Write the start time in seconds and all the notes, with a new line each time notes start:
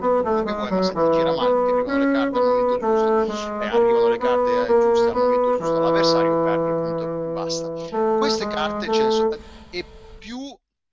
0.00 B3
0.24 A3
0.44 G#3
0.69 F#3
0.94 E3
1.38 B3
1.86 C#4
2.32 B3
2.81 A3
3.26 G#3
3.71 A#3
4.19 B3
4.67 A#3
5.12 B3
5.59 E3
7.91 A3
8.39 G#3
8.85 A3